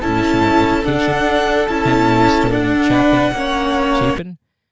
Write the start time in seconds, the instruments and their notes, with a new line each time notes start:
0.00 cello C#4, viola E4, violin A4 A5
0.84 cello D4, viola D4, violin F#5
1.68 cello C#4, viola E4, violin A5
2.50 cello D4, viola D4, violin F#5
2.90 violin B4
3.31 cello A#3, viola C#4
3.38 violin C#5